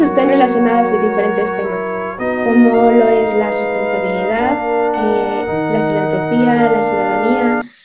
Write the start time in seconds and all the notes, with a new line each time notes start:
0.00 F#3 F#4 A#4 C#5
1.62 E4
2.18 B3 D#4 F#4 D#5
2.73 A#3 F5
3.25 G#3 B4
4.35 A#3 D4 A#4
4.93 F#5
5.46 D#3 D#4
6.55 A#3 D4 F5
7.08 G#4